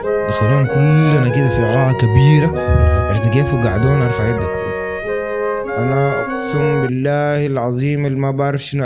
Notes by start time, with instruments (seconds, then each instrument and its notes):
0.00 tuba G#3, horn G#4, flute C5, trumpet D#5
0.63 tuba A#3, horn C#4, flute C#5, trumpet F#5
0.96 horn D#4
1.24 tuba G#3, horn F4, flute B4, trumpet G#5
1.88 tuba F#3, horn F#4, flute A#4, trumpet A#5
2.52 tuba B3, flute D#5, trumpet G#5
3.14 tuba C#4, horn F4, flute C#5
3.76 tuba F#3, horn A#4, trumpet F#5
4.37 trumpet D#5
5.02 tuba G#3, horn G#4, flute C5
5.63 tuba C#4, flute C#5, trumpet F5
6.25 tuba C4, horn A#4, trumpet F#5
6.59 tuba A#3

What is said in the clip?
دخلونا كلنا كده في قاعه كبيرة. عرفت كيف؟ وقعدونا ارفع يدك فوق. أنا أقسم بالله العظيم اللي ما بعرف شنو.